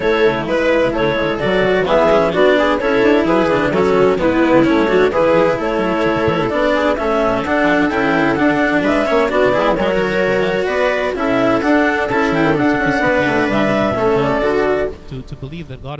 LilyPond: <<
  \new Staff \with { instrumentName = "clarinet" } { \time 4/4 \tempo 4 = 129 cis''4 b'4 cis''4 d''4 | e''4 d''4 cis''4 b'4 | a'4 b'4 cis''4 b'4 | cis''2 d''4 e''4 |
fis''4 g''4 fis''4 e''4 | d''4 cis''2 d''4 | e''4 fis''4 a''8 g''8 fis''4~ | fis''4 e''4. d''4. | }
  \new Staff \with { instrumentName = "viola" } { \time 4/4 a'4 b'4 a'2 | gis'4 fis'8 gis'8 a'4 gis'4 | fis'4 e'4. fis'8 gis'4 | a'2~ a'8 gis'8 a'4~ |
a'2. b'8 cis''8 | fis'8 gis'8 ais'2 b'4 | a'1 | b'2 a'2 | }
  \new Staff \with { instrumentName = "cello" } { \time 4/4 e'2. fis'4 | b8 cis'8 d'4 e'4. d'8 | cis'4 b4 cis'8 d'8 e'4~ | e'2 d'4 cis'4 |
d'4 e'4 d'4. cis'8 | d'8 e'8 fis'2. | e'4 d'4 e'4 d'4~ | d'2 cis'4 fis'4 | }
  \new Staff \with { instrumentName = "bassoon" } { \time 4/4 a4 gis4 a8 gis8 fis4 | e4 b4 cis'8 d'8 e'8 e8 | fis4 gis4 a4 e4 | a2 b4 a4 |
d'4 cis'4 d'4 gis8 ais8 | b4 fis2 b4 | cis'4 d'4 cis'4 d'8 cis'8 | b8 a8 g4 a4 d4 | }
>>